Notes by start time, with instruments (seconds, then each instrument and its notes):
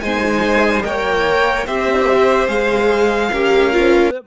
0.00 cello G#3, viola D#4, violin C5 G#5
0.81 cello A#3, viola A#4, violin C#5 G5
1.66 cello C4, viola G4, violin C5 E5
2.48 cello G#3, viola G#4, violin F5
3.32 cello C#4, viola G4, violin A#4
3.71 viola F4